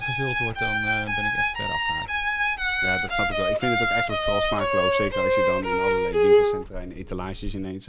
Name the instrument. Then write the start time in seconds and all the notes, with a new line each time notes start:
violin
0.00 G#5
0.55 G5
1.06 G#5
1.54 A#5
2.08 G#5
2.57 F#5
3.10 F5
3.31 D#5
3.61 F5
4.09 D#5
4.59 C#5
5.11 C5
5.62 A#4
6.12 G#4